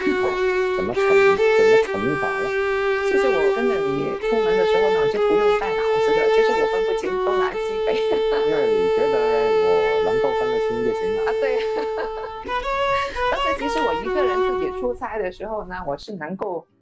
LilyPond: \new Staff \with { instrumentName = "violin" } { \time 4/4 \tempo 4 = 128 fis'2 g'4 a'4 | g'1~ | g'4 a'2 gis'4 | a'2. fis'4 |
a'1~ | a'1~ | a'2~ a'8 b'8 cis''4 | b'8 cis''8 ais'4 fis'2 | }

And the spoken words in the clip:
哦，怎么蠢？怎么蠢法呢？就是我跟着你出门的时候呢，我就不用带脑子的，就是我分不清东南西北因为你觉得我能够分得清就行了啊，。对。但是其实我一个人自己出差的时候呢，我是能够